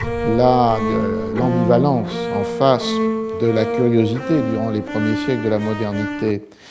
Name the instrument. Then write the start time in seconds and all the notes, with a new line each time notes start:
double bass
0.01 A#3
0.67 A3
1.39 F3
2.10 A#3
2.80 A3
3.46 A#3
4.18 C4
4.86 D4
5.58 D#4
5.92 D4